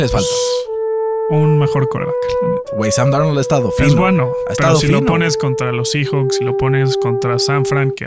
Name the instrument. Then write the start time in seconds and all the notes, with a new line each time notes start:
horn
0.00 B4
0.65 A4
1.97 B4
2.65 C#5
3.32 B4
4.68 A4
6.01 G4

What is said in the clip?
les pues, falta? Un mejor coreback, la neta. Güey, Sam Darnold ha estado fino. es bueno, Ha pero si lo pones contra los Seahawks, si lo pones contra San Fran, que